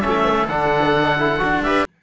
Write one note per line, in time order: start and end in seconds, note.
0.00 0.48 A3
0.00 0.47 C#4
0.00 1.62 A4
0.00 0.46 E5
0.48 1.40 D3
0.48 1.18 D4
0.48 1.62 F#5
1.18 1.38 E4
1.38 1.85 D4
1.38 1.61 F#4
1.62 1.85 G4
1.62 1.85 B4
1.62 1.85 E5